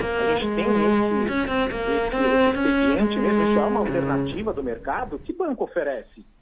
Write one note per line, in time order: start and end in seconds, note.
0.00 0.40 A#3
0.40 1.27 G#3
1.28 1.48 C#4
1.48 1.69 C4
1.71 2.12 A#3
2.12 2.54 C4
2.54 2.98 C#4
2.99 3.85 G#3
3.88 4.31 C#3